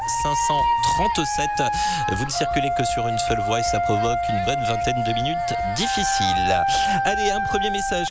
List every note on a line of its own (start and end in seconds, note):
0.00 1.13 A#5
1.13 2.28 G#5
2.32 5.77 F5
5.77 8.08 G5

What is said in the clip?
537. Vous ne circulez que sur une seule voie et ça provoque une bonne vingtaine de minutes difficiles. Allez, un premier message